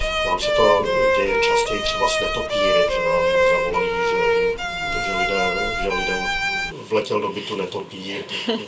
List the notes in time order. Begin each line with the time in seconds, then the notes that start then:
0.00 D#5
0.41 D5
0.84 C5
1.25 A#4
1.65 D#5
2.49 D5
2.88 C5
3.73 A#4
4.58 F5
5.89 G5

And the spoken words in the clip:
Nám se to děje častěji třeba s netopíry, že nám zavolají, že, jim, že, lidé, že lidem vletěl do bytu netopír,